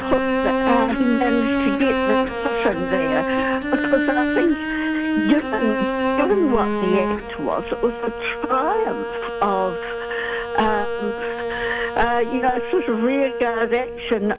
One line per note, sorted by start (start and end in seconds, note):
0.00 0.90 C4
0.91 1.81 C#4
1.82 2.27 C4
2.27 2.72 A#3
2.73 3.61 C4
3.61 4.49 D4
4.49 5.39 D#4
5.41 6.29 C4
6.29 7.18 G#3
7.19 14.35 A#3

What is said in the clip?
put the, uh, who managed to get the person there, because I think given given what the act was, it was a triumph of, um, uh, you know, sort of rearguard action